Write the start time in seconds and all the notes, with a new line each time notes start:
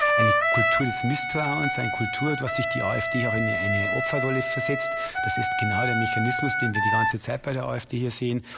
0.00 D5
0.41 E5
0.80 F#5
2.46 E5
5.14 F#5
6.73 A5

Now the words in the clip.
eine Kultur des Misstrauens, eine Kultur, was sich die AfD auch in eine Opferrolle versetzt. Das ist genau der Mechanismus, den wir die ganze Zeit bei der AfD hier sehen.